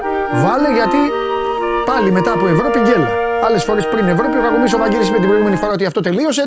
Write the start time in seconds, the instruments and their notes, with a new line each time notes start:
0.00 bassoon D#4, clarinet G4, oboe A#4, flute G5
0.27 bassoon D4, clarinet F4
0.51 bassoon C4, clarinet D#4, flute A5
0.58 oboe D#5
0.82 clarinet F4
1.05 bassoon A#3, clarinet G4, flute A#5
1.56 clarinet F4, oboe D5
1.86 clarinet D#4, oboe C5
2.11 clarinet F4, oboe D5
2.61 clarinet A#4, flute F5
3.64 bassoon D#3, oboe D#5, flute G5
4.18 clarinet D#4, bassoon D#4, oboe A#4
4.46 bassoon D4
4.67 bassoon C4, oboe C5
4.94 bassoon A#3
5.19 bassoon G#3, flute G#5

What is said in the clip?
Βάλε γιατί πάλι μετά από Ευρώπη γκέλα. Άλλες φορές πριν Ευρώπη, ο Κακομίς ο Βαγγέλης είπε την προηγούμενη φορά ότι αυτό τελείωσε,